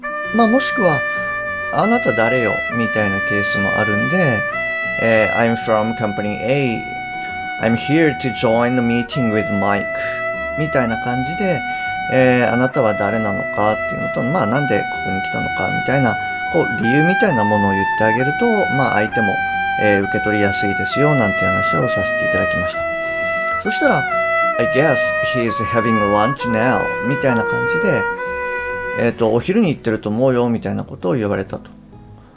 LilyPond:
\new Staff \with { instrumentName = "trumpet" } { \time 4/4 \tempo 4 = 66 d''2 e''4 d''4~ | d''4 e''4 fis''2~ | fis''2 e''2 | fis''2 e''2 |
fis''2~ fis''8 g''8 a''4 | fis''4 g''4 fis''4 e''4 | dis''4 e''4 fis''8 e''8 dis''4 | cis''4 b'4 ais'4 b'4 | }